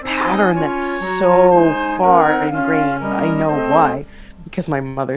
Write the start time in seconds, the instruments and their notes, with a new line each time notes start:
0.00 bassoon C4, clarinet D#4, oboe D#5, flute G#5
0.52 bassoon C#4, clarinet F4, oboe C#5
0.99 bassoon F#3, clarinet F#4, flute A#5
1.27 clarinet F4
1.50 bassoon G#3, clarinet D#4, oboe C5, flute G#5
2.01 bassoon A#3, clarinet C#4, oboe A#4, flute F#5
2.24 bassoon C4, clarinet D#4
2.49 clarinet C#4, bassoon C#4, oboe F4, flute F5
3.00 bassoon G3, oboe A#4, flute D#5
3.46 bassoon A3, clarinet C4, oboe C5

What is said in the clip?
pattern that's so far ingrained. I know why, because my mother